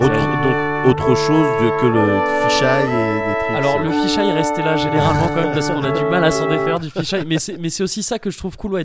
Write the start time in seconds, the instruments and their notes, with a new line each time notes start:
0.00 tuba D3, trombone F#4, horn A4, trumpet D5
0.97 tuba A3, trombone E4, trumpet C#5
1.92 tuba B3, trombone D4, trumpet D5
2.87 tuba C#4, trombone E4, trumpet E5
3.86 tuba D4, trombone D4, trumpet F#5
4.87 tuba D3
5.78 tuba A3, trombone C#4, trumpet E5
6.30 horn G4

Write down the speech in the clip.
Autre- Donc autre chose que le fisheye et des tricks. Alors le fisheye est resté là généralement quand même parce qu'on a du mal à s'en défaire du fisheye mais c'est mais c'est aussi ça que je trouve cool ouais,